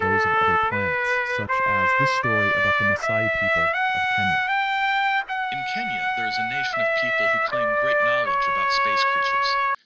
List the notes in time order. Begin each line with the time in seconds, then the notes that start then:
0.00 A4
0.71 B4
1.48 C5
2.22 D5
3.02 E5
3.73 F#5
4.48 G5
5.28 F#5
6.73 E5
7.51 D5
8.25 C#5